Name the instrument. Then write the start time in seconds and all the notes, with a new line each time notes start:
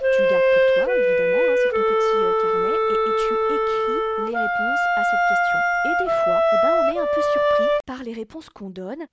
clarinet
0.00 C5
0.86 B4
1.72 A4
4.32 F5
6.05 E5
6.94 D5